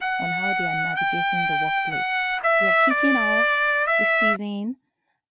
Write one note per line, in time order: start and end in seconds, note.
0.00 0.95 F#5
0.95 1.91 G5
1.91 2.40 F#5
2.43 2.90 E5
2.90 3.87 D5
3.87 4.35 E5